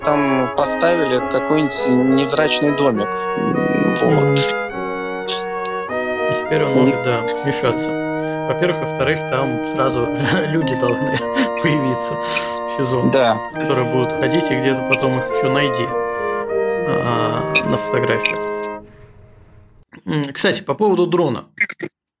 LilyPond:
<<
  \new Staff \with { instrumentName = "trumpet" } { \time 4/4 \tempo 4 = 102 cis''4 dis''4 e''2 | dis''4 cis''4 dis''4 f''4 | fis''4 cis''4 dis''4 f''4~ | f''8 fis''4. g''2~ |
g''2 a''4 ais''4~ | ais''2. g''4~ | g''2 f''8 dis''8 d''4 | dis''4. cis''8 c''2 | }
  \new Staff \with { instrumentName = "horn" } { \time 4/4 gis'1 | fis'8 gis'8 ais'4 b'2 | ais'2 fis'4 b'4 | ais'1~ |
ais'2 c''4 d''4~ | d''2. ais'4~ | ais'4 c''2 ais'4~ | ais'4 gis'8 g'8 gis'2 | }
  \new Staff \with { instrumentName = "trombone" } { \time 4/4 e'4 dis'4 cis'4 b8 cis'8 | dis'8 e'8 fis'2 gis'4 | cis'4 fis'4 dis'2 | d'4 dis'2.~ |
dis'2. f'4~ | f'2. dis'4~ | dis'2 f'2 | ais4 dis'2. | }
  \new Staff \with { instrumentName = "tuba" } { \time 4/4 cis'4 c'4 cis'4 gis8 ais8 | b4 fis4 b4 gis4 | fis2 b8 ais8 gis4 | ais4 dis2. |
dis'4 d'4 c'4 ais4~ | ais2. dis4 | dis'8 d'8 c'8 ais8 a4 ais8 gis8 | g8 f8 dis4 gis2 | }
>>